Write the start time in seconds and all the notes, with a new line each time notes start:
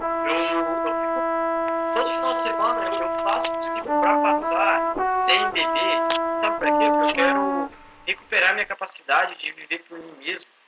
0.00 E4
3.86 D4
4.41 E4
4.98 F#4
5.53 E4
6.62 D4
7.14 C#4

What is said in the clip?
Eu, eu fico todo final de semana eu, eu faço o possível para passar sem beber. Sabe para quê? Porque eu quero recuperar minha capacidade de viver por mim mesmo,